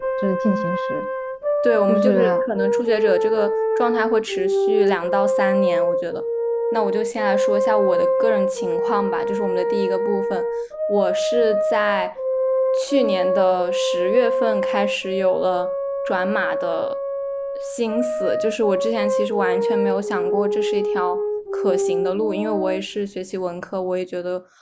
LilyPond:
\new Staff \with { instrumentName = "horn" } { \time 4/4 \tempo 4 = 84 c''2 d''4 c''8 ais'8 | a'2 g'4 c''4~ | c''8 ais'4. c''2 | ais'2. dis''4~ |
dis''4 c''4 cis''4 c''4~ | c''4 cis''2.~ | cis''4 dis''4 cis''8 c''8 ais'4 | gis'2 g'4 dis'4 | }